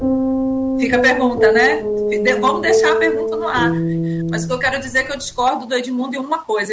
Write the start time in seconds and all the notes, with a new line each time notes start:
0.00 C4
0.90 B3
1.36 A3
1.80 G#3
2.65 A3
3.57 E3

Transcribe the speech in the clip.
Fica a pergunta, né? Vamos deixar a pergunta no ar. Mas o que eu quero dizer é que eu discordo do Edmundo em uma coisa.